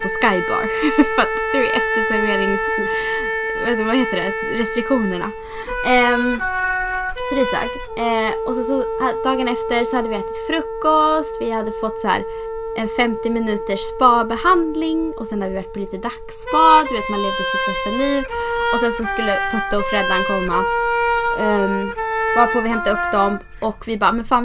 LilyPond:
\new Staff \with { instrumentName = "oboe" } { \time 4/4 \tempo 4 = 82 a'1~ | a'2.~ a'8. b'16~ | b'8. fis'4 b'4 a'4~ a'16~ | a'1~ |
a'1~ | a'2~ a'8 b'8 c''4~ | c''4 ais'4 g'4 c''4 | ais'2 a'4 f'4 | }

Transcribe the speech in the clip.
på Skybar för att det är efterserverings, vad heter det, restriktionerna. Um, så det sög. Eh, och så, så dagen efter så hade vi ätit frukost, vi hade fått så här en 50 minuters spabehandling och sen har vi varit på lite dagsspa, du vet man levde sitt bästa liv. Och sen så skulle Putte och Freddan komma. Um, varpå vi hämtade upp dem och vi bara, men fan